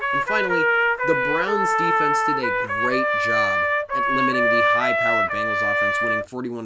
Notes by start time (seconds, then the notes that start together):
0.00 C#5
0.26 B4
0.49 A#4
0.98 B4
1.46 A4
2.42 B4
2.68 C#5
2.90 D5
3.89 C#5
4.32 D5
4.80 E5
5.28 D5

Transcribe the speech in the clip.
And finally, the Browns defense did a great job at limiting the high-powered Bengals offense, winning 41